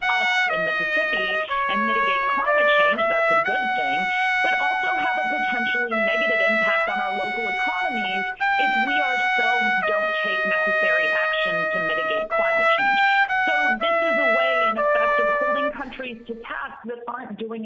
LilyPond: \new Staff \with { instrumentName = "trumpet" } { \time 4/4 \tempo 4 = 122 fis''4 dis''2 cis''4~ | cis''4 d''4 e''4 fis''4~ | fis''1 | e''2 fis''2~ |
fis''4 g''4 fis''2 | dis''1~ | dis''4 e''4 g''4 fis''4 | e''2 d''2 | }